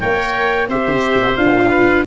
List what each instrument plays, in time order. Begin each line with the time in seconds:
0.00 tuba A#3, viola A#4, oboe C#5, trumpet G5
0.67 tuba C4, viola G4, oboe C5, trumpet E5
1.36 tuba D4, viola F4, trumpet F5
1.69 oboe B4